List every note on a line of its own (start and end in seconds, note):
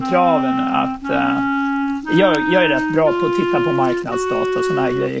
0.00 0.99 C4
1.01 2.03 C#4
2.03 3.03 D#4
3.03 4.04 F4
4.09 5.10 F#4